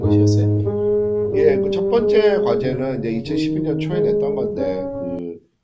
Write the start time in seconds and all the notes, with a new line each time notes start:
0.01 G#2
0.64 G#3
1.32 G3
1.97 G#3
2.62 C#3
3.26 D#3
3.90 G#3
4.57 C#4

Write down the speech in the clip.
것이었어요? 예, 그 첫 번째 과제는 이제 2012년 초에 냈던 건데 그